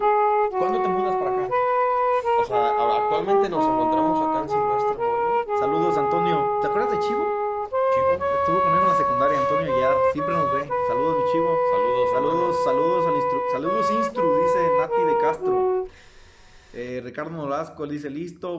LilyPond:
\new Staff \with { instrumentName = "saxophone" } { \time 4/4 \tempo 4 = 121 gis'4 fis'2 b'4~ | b'8 ais'8 gis'4. g'8 dis'4~ | dis'4 gis'4 ais'4 gis'4~ | gis'2.~ gis'8 c''8~ |
c''8 cis''2. c''8~ | c''8 cis''4 b'2~ b'8~ | b'2.~ b'8 cis''8~ | cis''8 b'4. ais'4 fis'4 | }